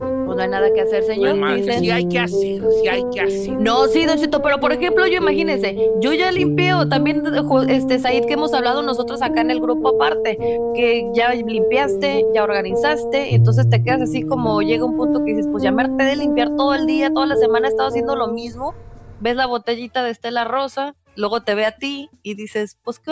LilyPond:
\new Staff \with { instrumentName = "tuba" } { \time 4/4 \tempo 4 = 104 c'8 b8 a4 g4 f4 | g8 a8 b8 g8 c'8 a8 d'8 cis'8 | b8 a8 g4 a4 d4 | d'4 c'4 ais2 |
dis'4 a4 ais2 | a8 g8 a4 ais4 ais,4 | dis4 dis'4 d'4 c'4 | d'4 dis'4 a4 ais4 | }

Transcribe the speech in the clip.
Pues no hay nada que hacer, señor. No dicen. sí hay que hacer, sí hay que hacer. No, sí, Don Chito, pero por ejemplo, yo imagínense, yo ya limpié, o también, jo- este, Said, que hemos hablado nosotros acá en el grupo aparte, que ya limpiaste, ya organizaste, entonces te quedas así como llega un punto que dices, pues ya me harté de limpiar todo el día, toda la semana he estado haciendo lo mismo, ves la botellita de Estela Rosa, luego te ve a ti y dices, pues, ¿qué